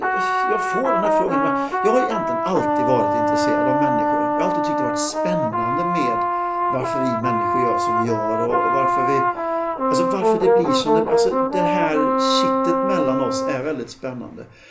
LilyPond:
\new Staff \with { instrumentName = "trombone" } { \time 4/4 \tempo 4 = 141 fis'2 e'8 dis'8 cis'4 | fis'4 e'4 d'2~ | d'1 | dis'4 f'2. |
e'4 f'2 e'4 | f'2 e'4 c'4 | a8 ais8 c'8 a8 ais8 c'8 d'4 | c'1 | }